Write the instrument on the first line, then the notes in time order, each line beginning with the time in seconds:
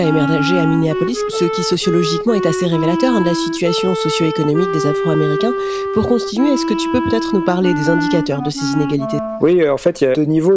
clarinet
0.00 C#4
0.87 F#4
1.12 G#4
1.30 A4
1.81 G#4
2.24 F#4
2.69 E4
3.62 A4
4.52 G4
6.35 E4
7.60 D4
8.27 C#4
8.38 B3
8.53 C#4
8.96 A3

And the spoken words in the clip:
a émergé à Minneapolis, ce qui sociologiquement est assez révélateur hein, de la situation socio-économique des Afro-Américains. Pour continuer, est-ce que tu peux peut-être nous parler des indicateurs de ces inégalités? Oui, en fait, il y a deux niveaux.